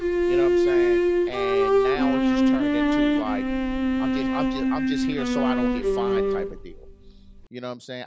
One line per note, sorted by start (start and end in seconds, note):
0.00 1.29 F4
1.33 1.96 G4
1.96 2.59 C4
2.59 3.23 D4
3.24 5.16 C4
5.16 5.81 B3
5.82 6.47 G3